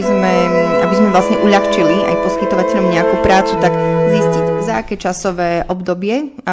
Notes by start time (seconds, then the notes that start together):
0.00 G#3 B3 B4 E5
1.18 E4 D5
2.37 A3 C5
2.97 A4
3.55 E3 B4
4.12 G#4